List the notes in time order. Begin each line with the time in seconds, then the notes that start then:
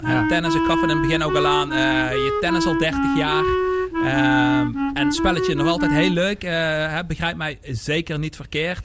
0.00 D#4
0.41 E4
1.24 F#4
1.66 D#4
2.09 G#4
2.44 E4
2.89 C#4
3.26 F#4
3.91 E4
4.10 D4
4.70 C#4
4.94 D4
5.14 E4
5.33 F#4
5.53 E4
5.73 D4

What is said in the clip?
Hè. Tennis, ik gaf het in het begin ook al aan. eh, je tennis al 30 jaar. Ehm, en spelletje nog altijd heel leuk. eh, hè, begrijp mij zeker niet verkeerd.